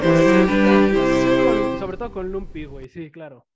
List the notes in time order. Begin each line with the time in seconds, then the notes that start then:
0.00 E3 E4 G4 C5
0.25 F#3
0.47 G3 D4 B4
0.90 C3 E4 C5